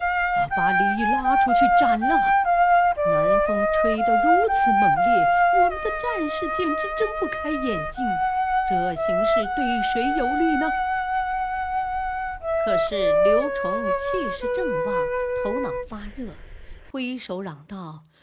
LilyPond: \new Staff \with { instrumentName = "flute" } { \time 4/4 \tempo 4 = 121 f''4 g''4 gis''8 g''8 f''4 | g''4 f''4 d''4 dis''4 | f''4 g''4 f''4. dis''8~ | dis''1 |
fis''2 e''4 fis''4~ | fis''1~ | fis''4 e''4 d''4 cis''4~ | cis''4 b'2. | }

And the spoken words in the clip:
啊！把李拉出去斩了！南风吹得如此猛烈，我们的战士简直睁不开眼睛。这形势对谁有利呢？可是刘崇气势正旺，头脑发热，挥手嚷道